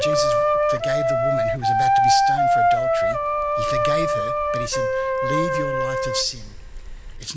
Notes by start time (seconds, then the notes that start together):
0.00 D5
0.79 E5
1.61 G5
2.36 F5
2.74 E5
3.12 D5
4.71 C5